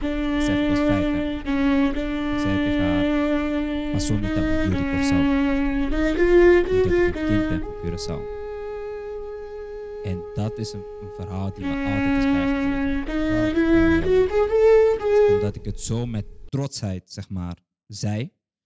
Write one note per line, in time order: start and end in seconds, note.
0.01 1.45 D4
1.45 1.93 C#4
1.94 4.22 D4
4.22 4.70 D#4
4.72 5.91 C#4
5.91 6.16 D#4
6.16 6.65 F4
6.66 6.88 F#4
6.88 7.12 F4
7.14 7.62 D#4
7.62 11.61 G#4
11.61 13.06 C#4
13.07 13.54 D#4
13.54 14.02 E4
14.03 14.27 F#4
14.29 14.49 G#4
14.49 14.97 A4
14.99 15.48 G#4